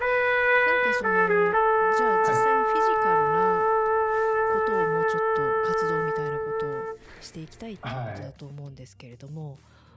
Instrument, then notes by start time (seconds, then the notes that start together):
trumpet
0.00 B4
1.03 A4
1.28 G#4
1.53 A4